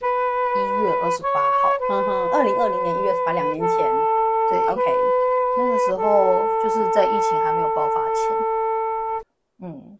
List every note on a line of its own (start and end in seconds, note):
0.01 1.19 B4
1.20 1.78 C#5
1.78 3.56 B4
3.57 4.74 A4
4.74 5.93 B4
5.95 9.22 A4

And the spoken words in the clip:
一月二十八号。哼哼，二零二零年一月二十八，两年前。对，OK，那个时候就是在疫情还没有爆发前。嗯，